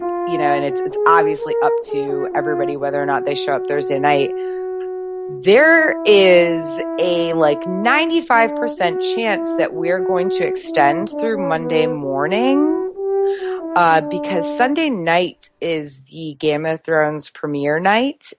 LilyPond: \new Staff \with { instrumentName = "horn" } { \time 4/4 \tempo 4 = 130 f'4. fis'8 gis'4 ais'4 | gis'8 fis'8 f'4 fis'2~ | fis'1 | e'1~ |
e'2 d'4 fis'4 | e'4 fis'2 e'4 | d'8 cis'8 b4 fis'2 | g'4 fis'8 e'8 d'2 | }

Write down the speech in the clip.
you know, and it's it's obviously up to everybody whether or not they show up Thursday night. There is a like 95% chance that we're going to extend through Monday morning uh, because Sunday night is the Game of Thrones premiere night,